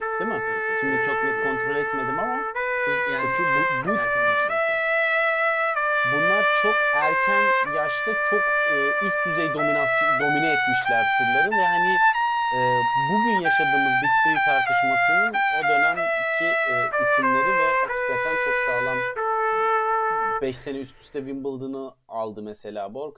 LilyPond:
\new Staff \with { instrumentName = "trumpet" } { \time 4/4 \tempo 4 = 94 a'1 | b'4 c''4 d''4 e''4~ | e''4 d''2 c''4 | d''2. e''4 |
fis''4 g''4 a''4 ais''4~ | ais''4 g''4 a''8 g''8 f''4 | g''8 f''8 e''4. d''8 c''4 | b'2 a'2 | }